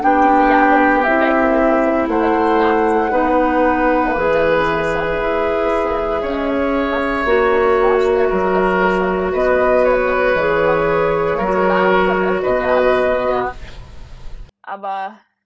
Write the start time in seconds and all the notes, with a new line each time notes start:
0.00 B3 D4 G4 G5
1.03 C4 E4 E5
2.08 A3 C5 F#5
3.10 B3 D#4 B4
4.14 E3 G#4 E5
5.20 E4
6.21 C#4 C#5
7.25 A#3 F#4
8.28 F#3 A#4
9.32 B3 B4 D#5
9.84 C#5
10.35 E3 G#4
11.37 F#3 F#4 A#4
12.41 B2 B4 D#5